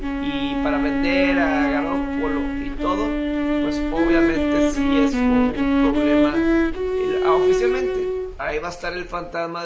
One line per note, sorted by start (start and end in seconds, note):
0.00 2.76 C#4
2.77 3.95 D4
3.95 4.34 E4
4.34 4.74 D4
4.74 5.12 C#4
5.12 5.51 B3
5.56 5.93 C#4
5.93 6.32 D4
6.32 6.71 E4
6.74 8.32 F#4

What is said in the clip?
y para vender a Garoppolo y todo, pues obviamente sí es un problema ah, oficialmente. Ahí va a estar el fantasma